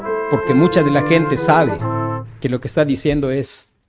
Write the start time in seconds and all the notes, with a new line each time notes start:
0.00 A3 E4 A4 C5
0.43 F3 F4
0.68 E3
0.92 D3 B4 D5
1.10 A4 C5
1.35 E3 B3 G#4 B4
1.57 C4
1.66 D4
1.78 A2 C4 E4 A4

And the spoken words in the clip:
porque mucha de la gente sabe que lo que está diciendo es